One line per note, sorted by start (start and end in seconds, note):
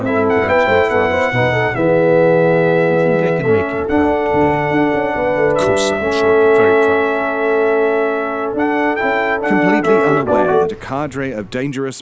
0.00 0.43 C4
0.00 1.34 E4
0.00 0.25 E5
0.06 0.48 A4
0.29 0.48 F#5
0.46 0.67 B3
0.46 0.66 B4
0.46 0.90 G5
0.66 0.89 A3
0.66 0.87 C5
0.89 1.31 B3
0.89 1.10 A4
0.89 1.75 F#5
1.10 1.31 C5
1.31 1.74 B2
1.31 1.74 D#4
1.31 1.52 B4
1.52 1.74 A4
1.74 3.42 E3
1.74 3.44 B3
1.74 3.45 G#4
1.74 3.88 E5
3.42 3.85 A3
3.42 3.88 C#4
3.42 5.15 A4
3.88 6.01 D4
3.88 4.31 D4
3.88 5.54 F#5
4.33 4.70 D3
4.70 4.92 D4
4.93 5.15 C#4
5.15 5.36 B3
5.15 5.99 B4
5.36 5.57 A3
5.54 5.99 G3
5.54 8.52 E5
5.99 8.53 A3
5.99 8.56 C#4
5.99 10.03 A4
8.53 8.96 D4
8.53 8.98 D4
8.53 8.96 F#5
8.96 9.40 E4
8.96 9.38 G5
9.02 9.43 C#4
9.40 9.82 D4
9.40 9.83 D4
9.40 9.82 F#5
9.82 10.26 A3
9.82 10.26 C#4
9.82 10.25 E5
10.05 10.22 G4
10.22 10.49 B3
10.22 10.47 D4
10.22 10.64 F#4
10.22 10.69 D5
10.47 10.71 A3
10.47 10.68 F#4